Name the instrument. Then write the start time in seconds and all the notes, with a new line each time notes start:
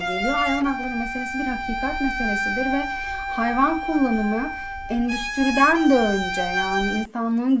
violin
0.00 F5
0.64 G5
5.08 G#5
5.75 G5